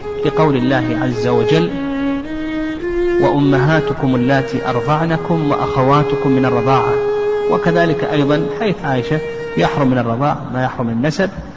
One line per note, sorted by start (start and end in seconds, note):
0.00 0.56 G#4
0.56 1.11 D#4
1.11 1.68 G#4
1.68 2.23 C#4
2.23 2.80 D#4
2.80 3.37 F4
3.40 3.68 F#4
3.68 3.96 G#4
3.98 5.09 A#4
5.09 8.77 G#4
8.79 9.93 A#4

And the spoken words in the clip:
لقول الله عز وجل وأمهاتكم اللاتي أرضعنكم وأخواتكم من الرضاعة. وكذلك أيضا حيث عائشة يحرم من الرضاع ما يحرم من النسب